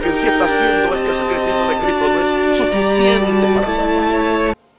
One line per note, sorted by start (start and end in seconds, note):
0.00 0.46 D#4
0.00 1.83 G4
0.00 0.91 A#4
0.00 0.93 G5
0.47 0.88 D4
0.88 1.79 C4
0.88 1.82 D#5
0.88 2.70 A5
1.82 2.71 D4
1.82 2.73 F#4
1.82 4.09 D5
2.70 3.62 G3
2.70 3.17 G4
2.70 3.16 A#5
3.17 3.63 F#4
3.17 4.54 A5
3.64 4.54 A3
3.64 4.54 E4
4.09 4.54 C#5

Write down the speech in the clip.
que en sí está haciendo es que el sacrificio de Cristo no es suficiente para salvarlo.